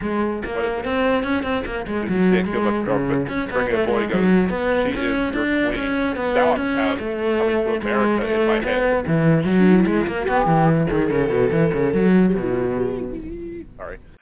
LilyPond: \new Staff \with { instrumentName = "cello" } { \time 4/4 \tempo 4 = 146 gis4 ais4 c'4 cis'8 c'8 | ais8 gis8 fis4 gis4 cis4 | cis'8 b8 a8 gis8 fis4 b4 | cis'4 d'4 cis'4 b4 |
cis'4 a2 gis4 | a4 b4 e4 fis4 | gis8 ais8 b8 e4 dis8 cis8 b,8 | e8 cis8 fis4 b,2 | }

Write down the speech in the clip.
what is it? Did you stand kill my or bringing a boy goes? She is your queen. Now I'm have coming to America in my head. She's your queen to be. Sorry.